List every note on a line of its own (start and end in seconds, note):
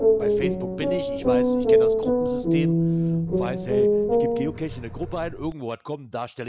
0.00 0.19 A3
0.19 0.39 G#3
0.41 0.80 F#3
0.80 1.21 C#4
1.24 1.64 B3
1.64 2.04 A3
2.04 2.44 B3
2.44 3.26 E3
3.31 3.68 F#3
3.68 4.09 G#3
4.09 4.50 A#3